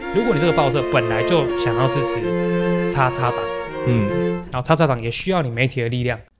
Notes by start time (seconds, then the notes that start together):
0.00 C#4 F4 A#4 F5
0.74 A3 C5 D#5
1.47 A#3 A#4 C#5
2.22 F3 A4 C5
2.93 A#3 A#4 C#5
3.66 D#3 F#4 C5
4.07 F3 F4 A4